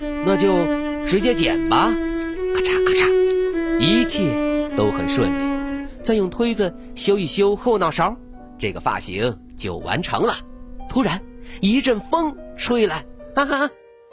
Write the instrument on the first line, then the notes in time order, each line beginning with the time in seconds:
viola
0.00 D4
1.19 E4
2.36 F#4
3.53 E4
4.12 D4
4.70 C#4
5.87 B3